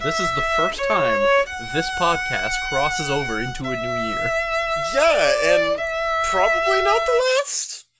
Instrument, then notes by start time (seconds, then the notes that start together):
violin
0.00 E5
0.78 C#5
1.46 F#5
3.63 E5
5.08 D5
5.77 E5